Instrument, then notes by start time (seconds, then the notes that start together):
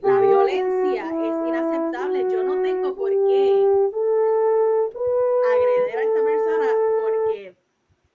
horn
0.03 G4
0.49 F#4
1.00 E4
1.96 F#4
2.96 G4
3.92 A4
4.94 B4
5.90 A4